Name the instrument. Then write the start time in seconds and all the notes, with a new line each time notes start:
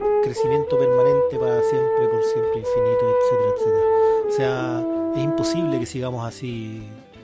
horn
0.00 G#4
0.36 A4
0.67 B4
1.32 A4
2.63 B4
3.57 A4
4.22 G#4
4.56 E4